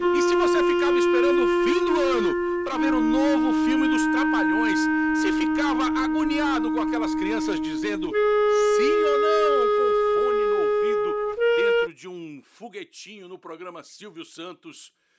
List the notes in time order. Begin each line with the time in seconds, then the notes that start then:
0.00 F4
2.71 D#4
8.10 G#4
11.37 A#4